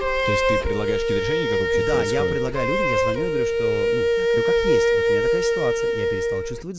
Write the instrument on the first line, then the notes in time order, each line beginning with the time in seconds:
viola
0.00 C5
0.63 A#4
2.54 C5
3.15 A#4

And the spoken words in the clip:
То есть ты предлагаешь какие-то решения, как вообще да, я предлагаю людям, я звоню и говорю, что, ну, я говорю, как есть, вот у меня такая ситуация, я перестал чувствовать